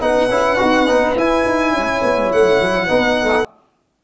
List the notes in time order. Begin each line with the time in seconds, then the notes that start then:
0.00 B3 D#4 B4 F#5
0.29 C#4 E4
0.57 D#4 F#4
0.87 B3 D#4
1.15 E4 G#5
1.45 D#4
1.72 C#4 C#5
2.01 B3
2.32 A3 F#5
2.61 F#3
2.87 B3 D#4 B4
3.21 A4